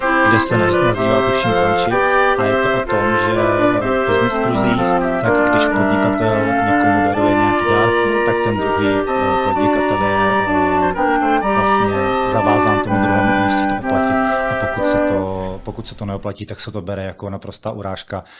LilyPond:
<<
  \new Staff \with { instrumentName = "flute" } { \time 4/4 \tempo 4 = 126 c''4. d''8 e''4 f''4 | g''4 e''4 c''4 d''4 | e''2 f''8 e''8 d''4 | e''4. f''4. a''4 |
ais''2. a''4~ | a''8 ais''4. a''4 g''4 | ais''4 a''2 g''4~ | g''4 e''2 d''4 | }
  \new Staff \with { instrumentName = "oboe" } { \time 4/4 g'4 a'8 b'8 c''2 | d''4 c''4 a'4 b'4 | c''4. ais'8 a'8 g'8 f'4 | ais'4 a'2 d''4~ |
d''2 ais'4 dis''4 | d''2~ d''8. c''16 ais'8 c''8 | d''4 dis''4 d''4 b'4~ | b'4 g'2. | }
  \new Staff \with { instrumentName = "clarinet" } { \time 4/4 e'4 f'4 g'4 a'4 | g'2 f'2 | g'4 c'2 d'4~ | d'4~ d'16 cis'8. d'4 f'4~ |
f'2 g'2 | fis'4 g'4 fis'4 d'4 | g'2 fis'4 d'4~ | d'4 c'2 d'4 | }
  \new Staff \with { instrumentName = "bassoon" } { \time 4/4 c'4 f4 c4 f4 | b4 c'4 f'4 e'8 d'8 | c'8 ais8 a8 g8 f4 ais8 a8 | g4 a4 d4 d'4 |
ais2 dis'8 d'8 c'4 | d'4 g4 d'4 b16 ais16 a8 | g4 c'4 d'4 g4~ | g4 c4 c'4 b4 | }
>>